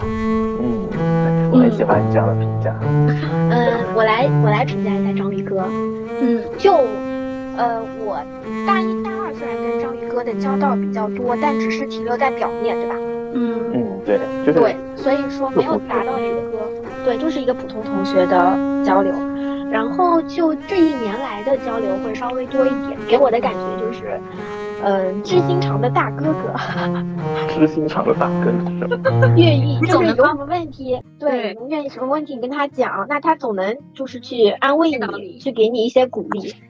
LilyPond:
\new Staff \with { instrumentName = "double bass" } { \time 4/4 \tempo 4 = 64 a4 e4 a,4 d8 e8 | fis8 d8 g4 a8 ais8 c'4~ | c'4 a4 ais4 g4 | a4 ais2 c'4 |
cis'8 c'8 ais4 c'4 cis'4~ | cis'2 dis'4 c'4 | cis'8 gis8 fis4 gis4 cis4 | fis8 f8 dis4 f4 ais,4 | }